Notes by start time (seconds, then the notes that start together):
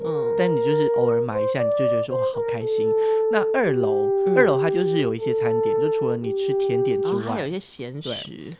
0.00 A#4
1.31 C5
1.57 D5
2.09 C5
2.34 A#4
2.60 A4
3.62 G4
5.17 A4
6.22 G4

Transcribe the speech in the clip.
嗯，但你就是偶尔买一下，你就觉得说哇，好开心。那二楼，嗯二楼它就是有一些餐点，就除了你吃甜点之外，有一些咸食。